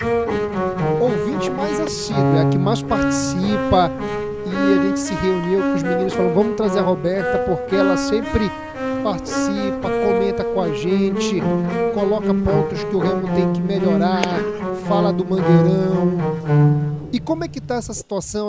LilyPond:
\new Staff \with { instrumentName = "double bass" } { \time 4/4 \tempo 4 = 113 ais8 gis8 fis8 dis8 gis8 fis8 gis4 | cis4. cis'4 c'4 gis8~ | gis8 cis'4 dis'4 cis'8 b8 ais8 | gis8 fis4 b4 cis'4 dis'8~ |
dis'8 c'4 cis'8 c'8 ais4. | gis8 g8 a8 f8 ais8 gis8 g8 dis8 | gis8 fis8 f4 g4 gis8 fis8 | f4 e4 f8 dis8 d4 | }